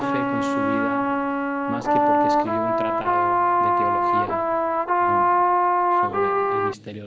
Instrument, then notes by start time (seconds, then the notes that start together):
trombone
0.00 C#4
1.85 D4
2.46 E4
3.04 F4
4.29 E4
4.87 F4
6.13 G4